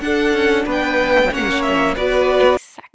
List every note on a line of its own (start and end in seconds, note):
0.00 1.29 D4
0.00 0.33 D4
0.00 0.65 A4
0.00 0.65 F#5
0.33 0.65 C#4
0.65 1.30 B3
0.65 1.30 B4
0.65 1.33 G5
1.31 1.96 A#3
1.31 1.95 C#4
1.31 1.94 C#5
1.31 1.62 F#5
1.62 1.94 E5
1.94 2.57 B3
1.94 2.57 F#4
1.94 2.57 B4
1.94 2.57 D5